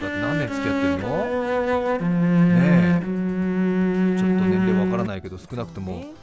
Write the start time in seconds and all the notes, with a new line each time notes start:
0.00 D4
0.48 C#4
1.02 B3
1.99 F3
3.02 F#3